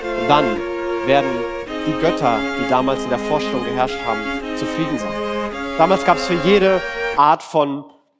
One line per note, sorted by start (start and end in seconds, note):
0.00 0.56 A3
0.00 1.65 F4
0.00 0.56 C5
0.00 0.58 F5
0.56 1.66 A#3
0.56 1.66 A#4
0.56 1.67 C#5
1.66 2.21 C4
1.66 2.21 D#4
1.66 4.96 G#4
1.66 2.22 D#5
2.21 2.75 C#4
2.21 2.78 C#4
2.21 2.75 F5
2.75 3.87 G#3
2.75 3.85 C4
2.75 3.85 D#5
3.87 4.40 C#4
3.87 4.43 C#4
3.87 4.42 F5
4.40 4.96 C4
4.40 4.97 D#4
4.40 5.51 D#5
4.96 5.51 G#3
4.96 6.61 G#4
4.96 5.51 C5
5.51 6.06 C#4
5.51 7.18 C#5
5.51 6.62 F5
6.06 6.61 C4
6.61 7.17 A#3
6.61 7.16 A#4
6.61 7.17 G5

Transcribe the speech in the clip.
Und dann werden die Götter, die damals in der Vorstellung geherrscht haben, zufrieden sein. Damals gab es für jede Art von,